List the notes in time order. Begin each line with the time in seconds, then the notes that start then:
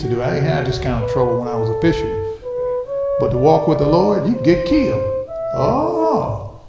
0.01 F#4
0.97 B4
1.42 A4
2.42 B4
2.85 C#5
3.33 D5
4.32 C5
5.27 E5
5.79 A4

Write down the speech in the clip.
to do. I have this kind of trouble when I was a fisherman. But to walk with the Lord, you get killed. Oh,